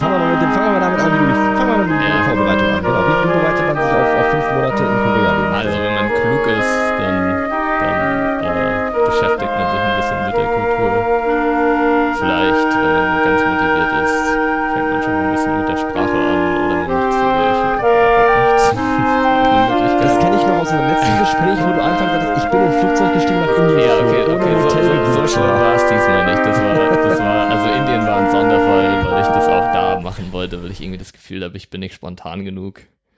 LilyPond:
<<
  \new Staff \with { instrumentName = "flute" } { \time 4/4 \tempo 4 = 64 gis'4 ais'4 c''4 d''4 | dis''2 c''8 cis''8 dis''4~ | dis''2 f''2~ | f''4 g''2.~ |
g''4 gis''4 g''4 f''8 g''8 | gis''8 g''8 f''4 g''4 f''4~ | f''4 dis''2 d''4 | dis''4 f''2 g''4 | }
  \new Staff \with { instrumentName = "oboe" } { \time 4/4 dis'2 gis'8 c''8 ais'8 gis'8 | g'4 ais'4 gis'2 | g'4 gis'8 ais'8 c''4 ais'4~ | ais'1~ |
ais'2 c''4 d''4 | c''4. ais'4. c''4 | ais'2 c''4 g'4~ | g'4 c''4 ais'2 | }
  \new Staff \with { instrumentName = "clarinet" } { \time 4/4 c'4 dis'2 f'4 | ais4 dis'2.~ | dis'1 | d'4 dis'2.~ |
dis'4 f'4 g'8 gis'8 ais'4 | dis'4 f'4 dis'2 | d'4 g'4 f'2 | dis'2 d'4 ais4 | }
  \new Staff \with { instrumentName = "bassoon" } { \time 4/4 gis4 g4 gis8 g8 f4 | dis4 g4 gis8 ais8 c'8 cis'8 | dis'8 cis'8 c'8 ais8 gis4 ais4~ | ais4 dis2. |
dis'4 d'4 c'4 ais4 | c'4 d'4 dis'4 gis4 | ais4 dis4 a4 b4 | c'8 ais8 gis4 ais4 dis4 | }
>>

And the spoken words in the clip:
Fangen wir mal mit dem, fangen wir mal damit an, wie du dich, fangen wir mal mit, ja. mit der Vorbereitung an. Genau. Wie, wie bereitet man sich auf, auf fünf Monate in Korea leben? Also, vor? wenn man klug ist, dann, dann, äh, beschäftigt man sich ein bisschen mit der Kultur. Vielleicht, wenn man ganz motiviert ist, fängt man schon mal ein bisschen mit der Sprache an oder man macht so wie ich und macht überhaupt nichts. das ist auch eine Möglichkeit. Das kenne ich noch aus unserem letzten Gespräch, wo du einfach gesagt hast, ich bin in ein Flugzeug gestiegen und nach Indien ja, geflogen, okay, ohne okay, Hotel so, gebucht. So schlimm war es diesmal nicht. Das war, das war, also Indien war ein Sonderfall, weil ich das auch da machen wollte, weil ich irgendwie das Gefühl habe, ich bin nicht spontan genug.